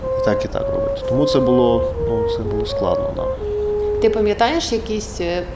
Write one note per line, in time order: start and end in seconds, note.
0.00 0.48 C5
0.50 0.98 C#5
0.98 1.94 C5
1.94 2.42 A#4
2.42 2.66 G#4
2.66 3.14 C#5
3.15 3.37 C5
3.37 4.34 G#4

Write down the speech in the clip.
і так, і так робити. Тому це було, ну, це було складно. Да. Ти пам'ятаєш якісь е,